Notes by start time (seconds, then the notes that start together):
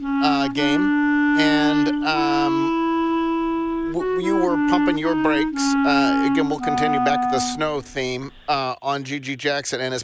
0.00 C#4
0.54 D4
2.11 E4
3.96 F#4
4.21 E4
4.45 D4
4.99 D#4
5.51 C#4
6.57 B3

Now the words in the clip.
uh, game and um, you were pumping your brakes. Uh, again, we'll continue back to the snow theme uh, on GG Jackson and his